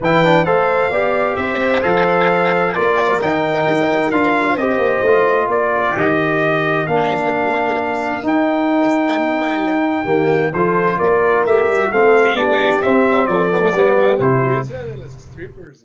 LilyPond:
<<
  \new Staff \with { instrumentName = "trumpet" } { \time 4/4 \tempo 4 = 131 g''4 f''2 e''4 | f''2 d''4 g''4~ | g''4 f''4 dis''2 | d''4 dis''2 f''4~ |
f''2 g''2~ | g''2. c''4 | d''4 e''4 f''4 d''4 | e''4 d''2 c''4 | }
  \new Staff \with { instrumentName = "horn" } { \time 4/4 b'4 c''4 d''4 c''4~ | c''2 ais'2~ | ais'2 c''2 | ais'1~ |
ais'1~ | ais'2 g'4 a'4 | ais'2 a'4 g'4~ | g'4 a'4 g'2 | }
  \new Staff \with { instrumentName = "trombone" } { \time 4/4 e'8 d'8 a'4 g'2 | a'2 f'4 dis'4~ | dis'4 f'4 g'4 f'4~ | f'4 g'2 d'4~ |
d'2 dis'2~ | dis'2 ais4 f'4~ | f'4 g'4 c'4 d'4 | c'4. b16 a16 b4 e'4 | }
  \new Staff \with { instrumentName = "tuba" } { \time 4/4 e4 a4 b4 c'4 | f2 ais4 dis4 | dis'4 d'4 c'8 ais8 a4 | ais4 dis2 ais4~ |
ais2 dis'2~ | dis'2 dis4 f4 | ais4 a8 g8 a4 b4 | c'4 f4 g4 c4 | }
>>